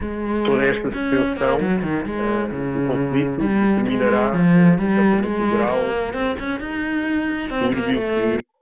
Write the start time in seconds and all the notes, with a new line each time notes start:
0.01 G#3
0.94 C#4
1.36 A#3
1.60 F#3
1.82 D#3
2.05 G#3
2.51 C#3
3.39 G3
3.88 G#3
4.32 F3
4.78 G3
5.23 G#3
5.68 A#3
6.13 C4
6.39 C#4
6.60 D#4
7.49 C4
7.73 A#3
7.94 A3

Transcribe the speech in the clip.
Toda esta suspensão uh, do conflito determinará uh, exatamente o grau uh, de, de, de, distúrbio que